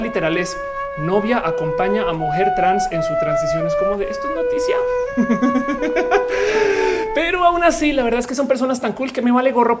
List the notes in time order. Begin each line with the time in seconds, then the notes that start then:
0.00 C#5
1.43 B4
2.17 F#5
2.90 E5
3.59 D5
3.99 C#5
4.35 B4
5.05 C#5
5.77 B4
6.52 A4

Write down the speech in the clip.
literal es novia acompaña a mujer trans en su transición. Es como de esto es noticia. Pero aún así, la verdad es que son personas tan cool que me vale gorro.